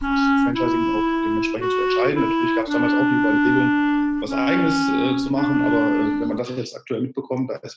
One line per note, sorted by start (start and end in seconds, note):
0.01 0.52 C#4
0.52 1.58 E4
1.58 2.11 F#4
2.12 2.65 E4
2.66 4.25 D4
4.26 5.32 C#4
5.32 6.38 D4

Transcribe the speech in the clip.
fürs Franchising auch dementsprechend zu entscheiden. Natürlich gab es damals auch die Überlegung, was Eigenes äh, zu machen, aber äh, wenn man das jetzt aktuell mitbekommt, da ist